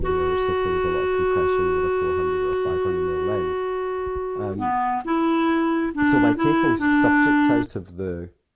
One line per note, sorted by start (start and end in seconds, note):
0.02 4.58 F#4
4.58 5.02 B3
5.05 5.92 E4
5.94 6.36 D4
6.36 6.78 E4
6.78 7.65 D4